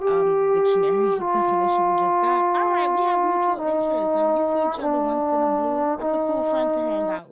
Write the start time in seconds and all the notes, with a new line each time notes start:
0.00 G4
1.19 F4
3.57 D#4
4.78 D4
6.00 D#4